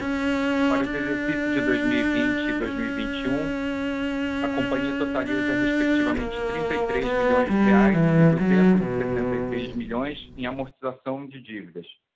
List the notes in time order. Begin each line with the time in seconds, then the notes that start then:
0.00 C#4
0.84 D4
2.64 C#4
5.26 D4
6.17 A#3
7.02 B3
7.48 G3
7.93 E3
8.39 F#3
8.80 B2